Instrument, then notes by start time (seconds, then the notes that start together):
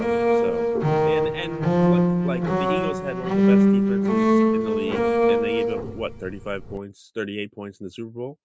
double bass
0.00 A#3
0.83 D#3
1.64 F3
2.47 F#3
3.30 G3
4.08 A3
4.95 A#3